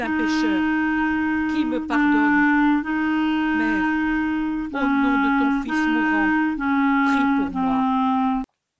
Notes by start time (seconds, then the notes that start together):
0.03 D#4
1.89 D4
2.82 D#4
4.70 C#4
5.65 D#4
6.56 C#4
7.51 C4